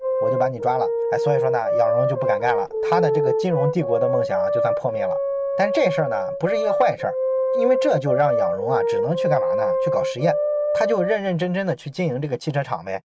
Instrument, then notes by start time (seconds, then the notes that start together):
horn
0.00 C5
0.58 A#4
1.63 D5
2.15 C5
2.39 A#4
2.70 A4
3.48 B4
3.77 C#5
4.28 D5
4.83 C#5
6.43 D5
6.98 C5
8.04 D5
8.58 A#4
9.10 C5
10.18 D5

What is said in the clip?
我就把你抓了，哎，所以说呢，养融就不敢干了，他的这个金融帝国的梦想啊，就算破灭了。但是这事儿呢，不是一个坏事儿，因为这就让养融啊，只能去干嘛呢？去搞实验，他就认认真真的去经营这个汽车厂呗。